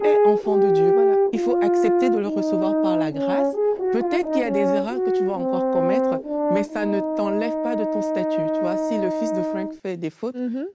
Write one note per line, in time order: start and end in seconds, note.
0.00 0.42 G#4
0.43 1.32 G4
1.33 2.22 F4
2.24 3.11 D#4
3.11 3.53 C#4
3.53 3.75 G#4
3.78 4.00 F#4
4.00 4.22 F4
4.22 4.42 D#4
4.42 4.87 C#4
4.89 5.33 F#4
5.33 6.22 C4
6.23 6.67 D4
6.67 9.78 D#4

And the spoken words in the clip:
es enfant de Dieu. Voilà. Il faut accepter de le recevoir par la grâce. Peut-être qu'il y a des erreurs que tu vas encore commettre, mais ça ne t'enlève pas de ton statut. Tu vois, si le fils de Frank fait des fautes, mm-hmm.